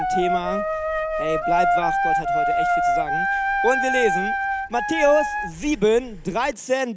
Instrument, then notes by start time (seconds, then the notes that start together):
flute
0.00 F#5
0.20 F5
0.42 D#5
1.41 F5
1.80 G5
2.23 F5
3.05 G5
4.71 G#5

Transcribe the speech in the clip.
ein Thema. Ey, bleib wach, Gott hat heute echt viel zu sagen. Und wir lesen Matthäus 7, 13